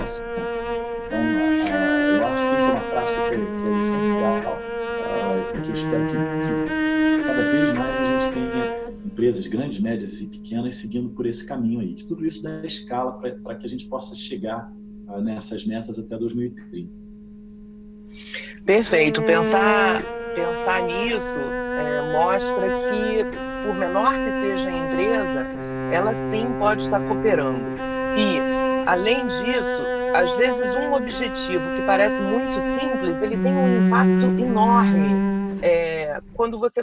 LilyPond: \new Staff \with { instrumentName = "cello" } { \time 4/4 \tempo 4 = 54 ais4 dis'8 d'8 c'8 ais8 gis4 | ais4 dis4 dis'8 d'8 c'8 ais8 | gis1~ | gis1~ |
gis4 a4 ais4 b4~ | b4 c'2 c4~ | c4 c'4 b2 | c'2 fis4 g4 | }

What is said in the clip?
ação. Então, a, a, eu acho sim que é uma prática que é, que é essencial a, e que eu espero que, que, cada vez mais a gente tenha empresas grandes, médias e pequenas seguindo por esse caminho aí. Que tudo isso dá escala para que a gente possa chegar nessas metas até 2030. Perfeito. Pensar, pensar nisso é, mostra que, por menor que seja a empresa, ela sim pode estar cooperando. E, além disso, às vezes um objetivo que parece muito simples, ele tem um impacto enorme. É, quando você